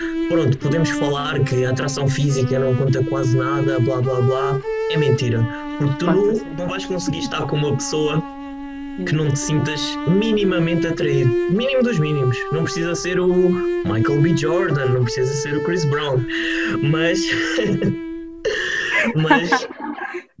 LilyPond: \new Staff \with { instrumentName = "viola" } { \time 4/4 \tempo 4 = 104 e'4 d'4 c'2 | b4 e'2 g'4 | a'4 d'2 cis'4~ | cis'1 |
d'2 e'4 f'4 | g'2. f'4 | e'4 f'8 g'8 a'2 | e'1 | }